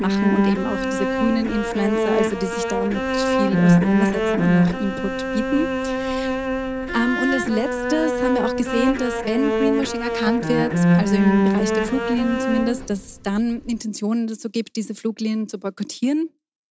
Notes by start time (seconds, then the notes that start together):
0.00 G3
0.56 C4
1.48 A#3
1.74 A3
2.31 A#3
2.94 C4
3.52 F3
3.83 G3
4.13 A3
4.38 F3
4.72 C4
6.88 F4
7.48 B3
8.66 C4
8.97 A#3
9.23 A3
9.85 A#3
10.41 D#3
10.72 F3
11.02 G3
11.58 A3
11.88 A#3
12.17 C4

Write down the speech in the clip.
machen und eben auch diese grünen Influencer, also die sich damit viel auseinandersetzen und noch Input bieten. Ähm, und als letztes haben wir auch gesehen, dass wenn Greenwashing erkannt wird, also im Bereich der Fluglinien zumindest, dass es dann Intentionen dazu gibt, diese Fluglinien zu boykottieren.